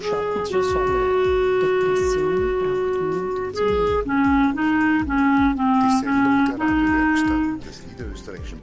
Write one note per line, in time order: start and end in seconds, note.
0.00 0.50 G#4
0.50 3.52 F#4
3.53 4.03 G#4
4.05 4.53 C#4
4.53 5.04 D#4
5.05 5.54 C#4
5.54 6.02 C4
6.02 6.53 C#4
6.57 7.57 D#4